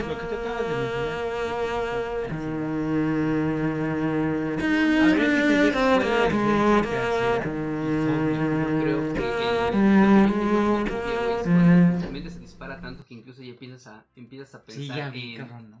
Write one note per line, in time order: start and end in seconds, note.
0.00 2.29 A#3
2.30 4.59 D#3
4.60 5.16 D#4
5.16 5.73 D4
5.73 6.01 C4
6.01 6.30 A#3
6.31 6.84 G#3
6.84 7.41 A#3
7.43 9.15 D#3
9.18 9.72 A#3
9.72 10.28 G3
10.28 10.85 G#3
10.89 11.44 A#3
11.44 12.02 F3